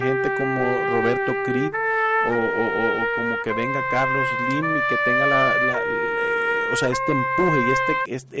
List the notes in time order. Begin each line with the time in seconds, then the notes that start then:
0.00 G4
1.73 A4
2.30 A#4
3.48 C5
4.62 D5
5.73 A#4
6.91 C5